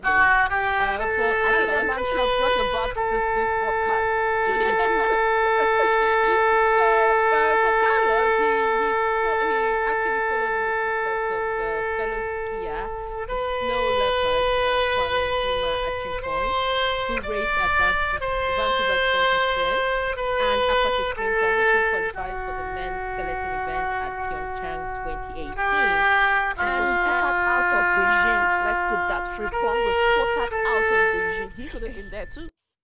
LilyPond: \new Staff \with { instrumentName = "oboe" } { \time 4/4 \tempo 4 = 61 fis'8 g'8 a'4 b'4 a'4~ | a'1~ | a'1~ | a'4. b'2~ b'8~ |
b'8 c''4 d''4 c''4.~ | c''8 b'4 a'4 fis'4.~ | fis'2 g'4 f'4~ | f'2 ais'4 a'4 | }